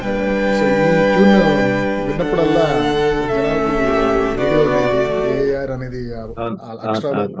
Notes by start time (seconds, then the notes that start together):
0.00 G3 D4 B4 G5
2.19 D3 A4 F#5
3.28 A3 C#4 E5
3.84 G4
4.35 B3 D4 F#4 D5
4.91 A3 F#4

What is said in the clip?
సో ఈ ట్యూన్ విన్నప్పుడల్లా జనాలకి రేడియో అనేది ఏఆర్ అనేది అక్షరాలు